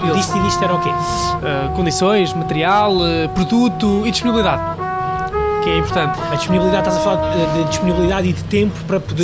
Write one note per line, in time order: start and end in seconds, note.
0.00 0.28 F#4
0.29 1.41 F4
1.41 4.21 F#4
4.21 4.77 E4
4.77 5.31 F#4
5.31 5.88 G#4
5.90 6.18 F#4
6.19 6.47 E4
6.47 8.15 D#4